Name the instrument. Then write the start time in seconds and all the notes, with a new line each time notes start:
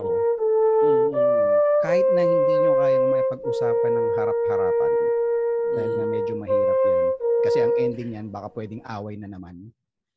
horn
0.00 A#4
0.38 A4
1.13 D5
1.86 C5
3.43 A#4
6.46 C5
7.20 A#4